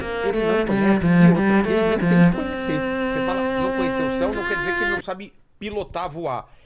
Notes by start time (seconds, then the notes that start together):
0.00 A#3
0.33 A3
0.68 G3
1.02 F3
1.35 G3
1.64 A3
2.01 F3
2.32 C4
4.33 F4